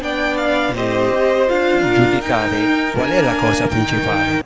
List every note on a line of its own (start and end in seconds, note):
0.00 0.75 B3
0.00 0.74 D4
0.00 0.74 D5
0.00 0.37 G5
0.37 0.74 F5
0.74 1.49 C4
0.74 1.47 G4
0.74 1.81 C5
0.74 1.49 D#5
1.47 2.20 D4
1.47 2.21 F4
1.47 2.21 F5
1.81 4.40 A#4
2.20 2.94 D#4
2.20 2.96 D#4
2.20 2.95 G5
2.96 3.72 A#3
2.96 3.71 D4
2.96 3.69 G#5
3.69 4.42 D#3
3.69 4.42 D#4
3.69 4.42 G5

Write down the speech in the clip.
eh, giudicare qual è la cosa principale.